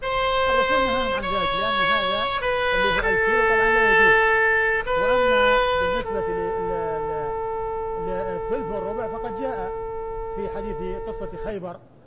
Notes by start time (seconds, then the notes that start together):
0.02 C5
1.21 C#5
2.41 B4
3.02 A4
4.86 B4
6.04 A4